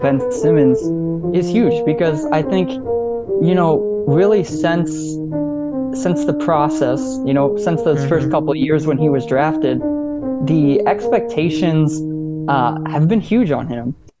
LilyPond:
\new Staff \with { instrumentName = "tuba" } { \time 4/4 \tempo 4 = 147 c'8 b8 a4 e4 f4 | ais4 dis'8 d'8 c'4 ais4 | g4 gis4 ais4 dis4~ | dis4 d'4 c'4 d'4 |
dis'4 c'4 gis4 ais4 | dis2 ais4 dis'4 | d'4 c'4 gis4 ais4 | dis1 | }